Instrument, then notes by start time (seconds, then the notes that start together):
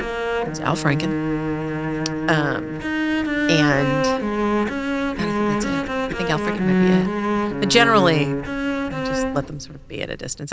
cello
0.00 A#3
0.46 D#3
2.81 D#4
3.25 D4
3.76 C4
4.20 G#3
4.68 C#4
5.16 G#3
5.62 C#4
5.87 C4
6.12 A#3
6.34 G#3
6.58 F#3
7.05 G#3
7.50 C#3
8.45 C#4
8.91 C4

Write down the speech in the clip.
was Al Franken. Um, and God, I think that's it. I think Al Franken might be it. But generally, I just let them sort of be at a distance.